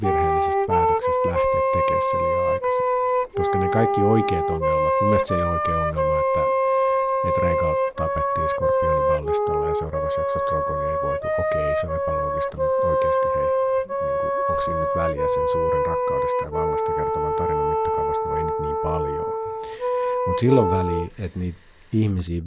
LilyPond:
\new Staff \with { instrumentName = "saxophone" } { \time 4/4 \tempo 4 = 91 g'4 a'8 b'8 c''2 | b'4 g'2 c''4 | d''4 c''2. | cis''4 c''4 gis'4 cis''4~ |
cis''4 dis''4 cis''4 c''4~ | c''4 cis''2 b'4~ | b'4 a'2.~ | a'2 b'4 a'4 | }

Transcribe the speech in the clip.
virheellisestä päätöksestä lähteä tekemään se liian aikaisin. Koska ne kaikki oikeat ongelmat, mun mielestä se ei ole oikea ongelma, että että Regal tapettiin skorpioniballistalla ja seuraavassa jaksossa Drogoni ei voitu. Okei, se on epäloogista, mutta oikeasti hei, niin kuin, onko siinä nyt väliä sen suuren rakkaudesta ja vallasta kertovan tarinan mittakaavasta, no ei nyt niin paljon. Mutta silloin väliä, että niitä ihmisiä